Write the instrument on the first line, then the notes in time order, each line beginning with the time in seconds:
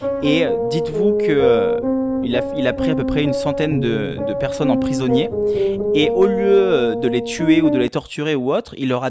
tuba
0.01 C#4
0.24 C4
0.46 A#3
0.92 G#3
1.39 A#3
1.81 C4
2.32 C#4
2.77 C4
3.23 C#4
3.70 C#3
4.16 C#4
4.61 C4
5.07 A#3
5.31 G#3
5.54 G3
5.78 G#3
6.00 A#3
7.38 D#4
7.63 D4